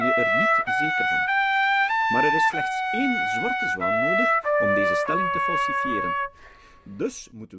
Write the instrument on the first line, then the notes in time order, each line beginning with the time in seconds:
trumpet
0.00 E5
0.66 F#5
1.27 G5
1.89 A5
2.52 F#5
3.80 E5
4.44 D5
5.06 C#5